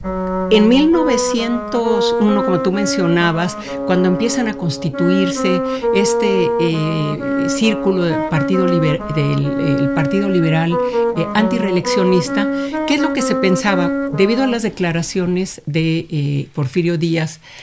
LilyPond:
\new Staff \with { instrumentName = "bassoon" } { \time 4/4 \tempo 4 = 132 fis2 b4 gis4 | ais4 c'4 cis'4 gis4 | cis2~ cis8. cis'4 c'16~ | c'8. ais2 gis4 cis'16~ |
cis'8. cis4 dis'8 cis'8 c'4 gis16~ | gis8. cis'2~ cis'8. b8 | ais8 gis8 fis4 b4 cis'4 | dis'8 cis'8 c'4 cis'4 gis4 | }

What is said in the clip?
en 1901, como tú mencionabas, cuando empiezan a constituirse este eh, círculo del Partido, del, partido Liberal eh, antireeleccionista, ¿qué es lo que se pensaba? Debido a las declaraciones de Porfirio Díaz